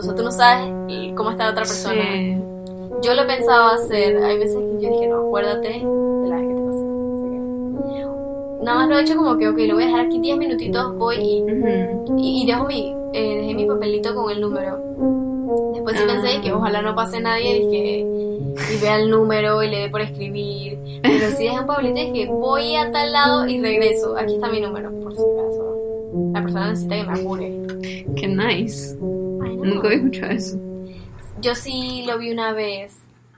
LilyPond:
\new Staff \with { instrumentName = "tuba" } { \time 4/4 \tempo 4 = 62 fis2. b8 ais8 | gis4 ais4 b2 | cis'4 dis'4 e'4 fis8 gis8 | ais8 c'8 cis'4 gis4 cis'8 c'8 |
ais8 gis8 fis4 gis4 cis4~ | cis2 cis'8 b8 ais4 | b8 a8 gis4 a4 f4 | fis4 cis4 fis2 | }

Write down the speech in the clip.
O sea, tú no sabes cómo está la otra persona. Sí. Yo lo pensaba hacer. Hay veces que yo dije, no, acuérdate de la vez que te pasó. Nada más lo he hecho como que, ok, lo voy a dejar aquí 10 minutitos, voy y, y, y dejo mi, eh, dejé mi papelito con el número. Después sí pensé que Ah. ojalá no pase nadie y que y vea el número y le dé por escribir. Pero sí dejé un papelito y dije, voy a tal lado y regreso. Aquí está mi número, por si acaso. La persona necesita que me apure. Qué nice. Nunca había escuchado eso. Yo sí lo vi una vez